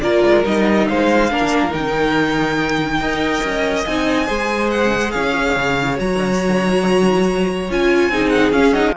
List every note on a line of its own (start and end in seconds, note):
0.00 0.22 A#3
0.00 0.43 F4
0.00 0.87 A#4
0.00 0.43 D5
0.22 0.44 G#3
0.43 0.89 G3
0.43 1.28 D#4
0.43 0.88 D#5
0.88 1.31 G#3
0.88 1.31 C5
0.88 1.73 F5
1.30 1.73 A#3
1.30 1.70 D4
1.30 3.00 A#4
1.70 2.99 D#3
1.70 2.97 D#4
1.70 3.85 G5
2.99 3.42 D#4
2.99 3.87 A#4
2.99 4.26 D#5
3.43 3.85 C#4
3.85 4.28 C4
3.85 4.26 D#4
3.85 4.70 G#5
4.26 5.14 G#3
4.26 5.95 G#4
4.26 5.11 C5
4.70 5.11 F#5
5.11 5.56 C#4
5.11 8.11 C#5
5.11 5.96 F5
5.56 5.99 C#3
5.95 7.69 F#3
5.95 7.66 F#4
5.95 7.70 A#5
7.69 8.09 C#4
7.69 8.11 F4
7.69 8.29 G#5
8.09 8.51 C4
8.09 8.52 D#4
8.09 8.93 G#4
8.29 8.50 F#5
8.51 8.93 C#4
8.51 8.73 C#4
8.51 8.73 F5
8.73 8.93 D#4
8.73 8.93 D#5